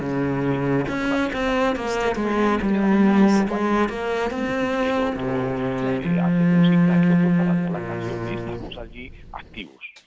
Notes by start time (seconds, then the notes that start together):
0.00 C#3
0.88 C#4
1.33 C4
1.75 A#3
2.15 G#3
2.61 G3
3.48 G#3
3.89 A#3
4.30 C4
5.15 C3
6.04 F3
7.74 A#2